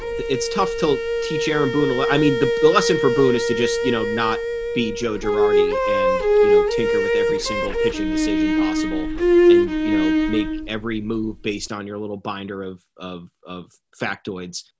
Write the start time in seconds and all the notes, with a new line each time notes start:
0.00 A#4
5.23 G#4
5.71 C5
6.20 G#4
6.68 A#4
7.45 C5
7.73 A#4
7.93 D#4
9.19 F4
9.67 D#4